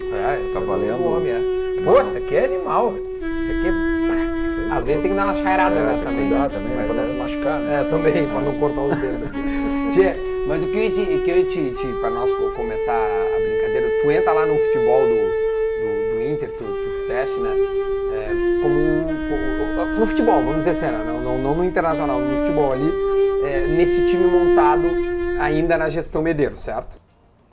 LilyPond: \new Staff \with { instrumentName = "viola" } { \time 4/4 \tempo 4 = 74 fis'1 | e'2 d'4. cis'8 | d'2.~ d'8 cis'8~ | cis'8 fis'2 g'4 a'8~ |
a'1~ | a'8 g'2 f'4 dis'8~ | dis'2. d'4 | g'4 f'2. | }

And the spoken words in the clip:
É, essa tá é valendo. Do homem, é. Pô, essa aqui é animal, velho. Isso aqui é às vezes tem que dar uma chairada, é, né? Tem também. Que cuidar né? também, mas pra não é, se machucar, né? É, também, é. pra não cortar os dedos aqui. Tchê, mas o que eu ia te, que eu te, te pra nós começar a brincadeira, tu entra lá no futebol do, do, do Inter, tu, tu disseste, né? É, como, no futebol, vamos dizer assim, né? não, não, não no internacional, no futebol ali, é, nesse time montado ainda na gestão Medeiros, certo?